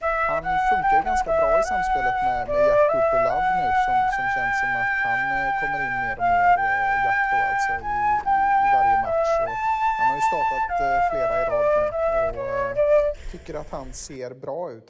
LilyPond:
\new Staff \with { instrumentName = "flute" } { \time 4/4 \tempo 4 = 146 e''4 fis''4 g''8 fis''8 e''4 | fis''2 d''4 e''4 | fis''2 g''2~ | g''2. f''4 |
g''2. gis''4 | g''2 e''4 a''4~ | a''2 f''4 e''4 | d''4 e''4 cis''4 d''4 | }